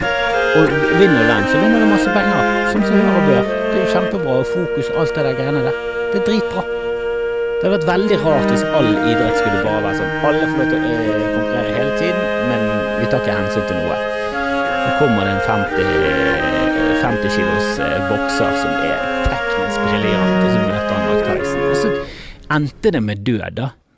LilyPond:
<<
  \new Staff \with { instrumentName = "clarinet" } { \time 4/4 \tempo 4 = 87 f''4 g''2 f''4 | dis''2 d''2~ | d''1 | dis''4 f''4 g''2 |
dis''1~ | dis''8. f''2 g''4~ g''16~ | g''8. gis''4 f''2~ f''16~ | f''4 dis''2 cis''4 | }
  \new Staff \with { instrumentName = "clarinet" } { \time 4/4 cis''8 c''8 ais'4 c''2 | ais'4 c''4 ais'2~ | ais'1~ | ais'1 |
c''1~ | c''8. cis''4. c''8 ais'4 dis''16~ | dis''16 cis''8 c''4 cis''2~ cis''16~ | cis''2 c''4 gis'4 | }
  \new Staff \with { instrumentName = "cello" } { \time 4/4 ais'8 gis'8 g'8 f'8 dis'4 f'4 | g'4 f'2.~ | f'1 | dis'4. d'8 dis'2~ |
dis'4 gis'2.~ | gis'2~ gis'8. g'8 f'8 dis'16~ | dis'8. gis'2.~ gis'16 | ais'2 gis'8. fis'16 f'4 | }
  \new Staff \with { instrumentName = "cello" } { \time 4/4 ais4 dis'8 d'8 c'8 ais8 gis4 | g4 a4 ais2~ | ais2.~ ais8 gis8 | g8 dis8 ais4 dis2 |
gis1~ | gis8. cis'8 c'8 ais4 dis'8 cis'8 c'16~ | c'16 ais8 gis4 cis'4.~ cis'16 c'8 | ais8 gis8 fis4 gis4 cis4 | }
>>